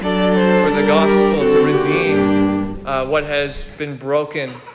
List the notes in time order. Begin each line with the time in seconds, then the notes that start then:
0.00 F#3 D4 A4 D5
0.35 C5
0.69 G3 A#4
1.02 G4
1.37 D3 C4 F#4 A4
1.70 A#3 G4
2.06 G2 D4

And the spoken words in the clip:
for the gospel to redeem uh, what has been broken